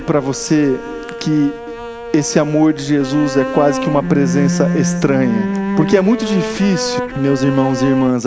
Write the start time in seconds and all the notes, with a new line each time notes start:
0.00 A#3
2.99 C4
4.01 F3
5.04 G3
6.04 A3
6.58 B3
7.10 C4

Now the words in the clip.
para você que esse amor de Jesus é quase que uma presença estranha? Porque é muito difícil, meus irmãos e irmãs,